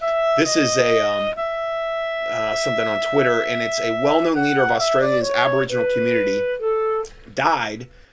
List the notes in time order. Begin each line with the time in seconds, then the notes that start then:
0.00 E5
0.43 D#5
1.35 E5
4.34 F#5
4.78 E5
5.01 D5
5.21 C#5
5.69 B4
6.60 A4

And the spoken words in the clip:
This is a um, uh, something on Twitter, and it's a well-known leader of Australia's Aboriginal community died